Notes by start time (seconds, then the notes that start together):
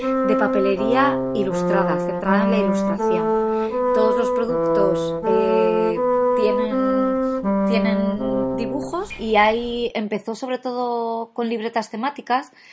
0.00 C4
0.75 C3
1.48 F3
2.24 G3
2.97 A3
3.69 B3
4.47 E3
5.21 A3
5.94 B3
6.68 C4
7.42 G3
8.16 C3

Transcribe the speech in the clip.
de papelería ilustrada, centrada en la ilustración. Todos los productos tienen tienen dibujos y ahí empezó sobre todo con libretas temáticas,